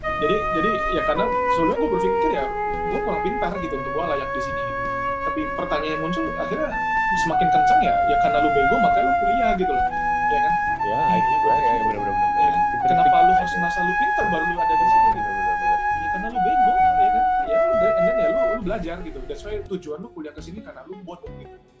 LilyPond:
\new Staff \with { instrumentName = "flute" } { \time 4/4 \tempo 4 = 103 dis''2 b'4 ais'4 | gis'2 cis''2~ | cis''2.~ cis''8 a''8~ | a''8 fis''4 f''2~ f''8~ |
f''8 fis''8 gis''4. a''4.~ | a''8 gis''4. fis''4 gis''4~ | gis''4 a''4 gis''2 | fis''2 e''2 | }